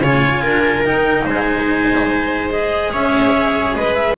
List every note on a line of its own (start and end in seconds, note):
0.00 0.41 C#3
0.00 0.84 F4
0.00 0.41 C#5
0.00 0.85 G#5
0.41 0.84 D4
0.41 1.24 A#4
0.84 1.25 D#4
0.84 2.50 D#4
0.84 1.26 G5
1.25 2.90 G#3
1.25 2.90 C5
1.25 2.51 G#5
2.50 4.14 G#4
2.50 2.92 D#5
2.92 3.75 C#4
2.92 3.75 C#5
2.92 3.74 E5
3.74 4.14 G#3
3.74 4.14 B4
3.74 3.94 D#5
3.94 4.14 E5